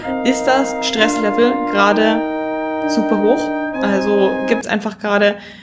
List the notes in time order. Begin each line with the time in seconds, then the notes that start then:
0.00 C4 D#4 A#4 F5
0.98 D4 F4
1.85 D#4 G5
2.80 D4
3.72 C4 C5 G#5